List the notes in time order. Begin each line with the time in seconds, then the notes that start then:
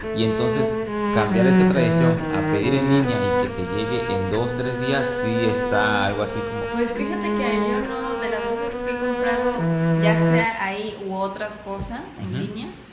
0.02 A3
0.86 G#3
1.30 F#3
1.74 E3
2.19 D#3
2.62 C#3
3.04 B3
3.47 A#3
4.36 B3
6.08 A#3
6.97 G#3
7.84 A#3
8.71 B3
9.58 E3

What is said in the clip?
Y entonces cambiar esa tradición a pedir en línea y que te llegue en dos, tres días, sí está algo así como... Pues fíjate que yo no, de las veces que he comprado, ya sea ahí u otras cosas en línea,